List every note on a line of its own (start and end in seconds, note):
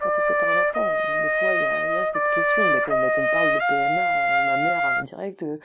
0.00 0.72 D5
0.73 2.13 D#5
2.13 2.86 D5
2.89 3.59 D#5
3.59 5.04 F5